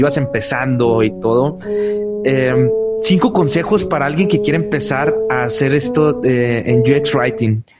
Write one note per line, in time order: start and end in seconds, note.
0.00 0.83 C#4
0.84 1.63 F#3
1.63 2.46 G#3
2.48 3.31 A3
3.31 3.72 G#3
3.77 4.17 F#3
4.17 4.98 G#3
4.98 5.82 A3
5.82 6.65 B3
6.67 7.50 A3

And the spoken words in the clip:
ibas empezando y todo. Eh, cinco consejos para alguien que quiere empezar a hacer esto eh, en UX Writing,